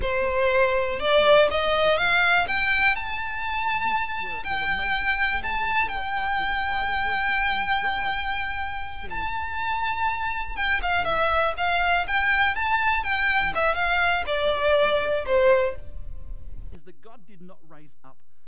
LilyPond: \new Staff \with { instrumentName = "violin" } { \time 4/4 \tempo 4 = 122 c''2 d''4 dis''4 | f''4 g''4 a''2~ | a''4 g''2 a''4 | g''1~ |
g''2~ g''8 a''4.~ | a''4. g''8 f''8 e''4 f''8~ | f''8 g''4 a''4 g''4 e''8 | f''4 d''2 c''4 | }